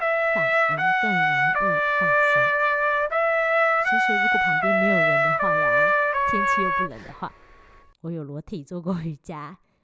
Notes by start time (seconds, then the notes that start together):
0.00 E5
0.77 F#5
1.55 D5
3.10 E5
3.85 F#5
4.62 E5
5.38 D5
6.13 C#5